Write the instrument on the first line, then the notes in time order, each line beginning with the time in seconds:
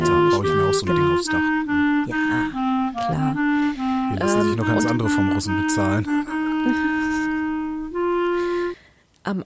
clarinet
0.00 F4
0.40 G4
0.84 F4
1.24 D#4
1.65 D4
2.08 D#4
2.51 C4
2.93 A#3
3.15 C4
3.33 D4
3.74 C4
4.18 F4
4.57 D#4
5.00 D4
5.44 D#4
6.02 D4
6.27 D#4
7.91 F4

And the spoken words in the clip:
ja zahlt, nicht baue ich mir nein. auch so ein Ding Genau. aufs Dach. Genau. Ja, klar. Hier lassen sich Ähm, noch ganz und- andere vom Russen bezahlen. Am